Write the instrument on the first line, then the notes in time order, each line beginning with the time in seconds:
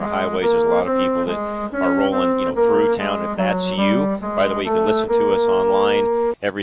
bassoon
0.00 G#3
0.41 A#3
0.85 C4
1.27 G#3
1.71 C#4
2.11 C4
2.55 A#3
2.97 G#3
3.36 F#3
3.76 G3
4.21 G#3
4.64 A3
5.07 A#3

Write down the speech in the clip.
our highways, there's a lot of people that are rolling, you know, through town. If that's you, by the way, you can listen to us online every